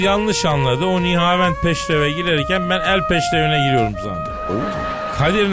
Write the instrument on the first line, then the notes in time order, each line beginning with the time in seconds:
flute
0.00 A#4
1.15 C5
1.53 C#5
2.33 D#5
3.11 F5
3.92 D#5